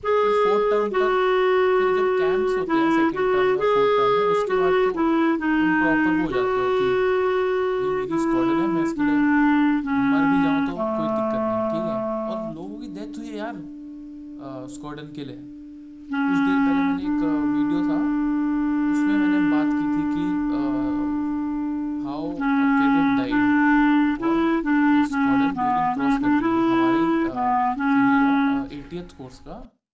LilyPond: \new Staff \with { instrumentName = "clarinet" } { \time 4/4 \tempo 4 = 67 gis'4 fis'2 e'8 fis'8 | gis'4 fis'8 e'8 dis'4 fis'4~ | fis'4 e'4 d'4 cis'4 | a2 d'2~ |
d'2 cis'4 d'4~ | d'1~ | d'4 cis'4 d'4 e'8 d'8 | cis'8 b8 cis'16 d'16 e'4 b8 cis'4 | }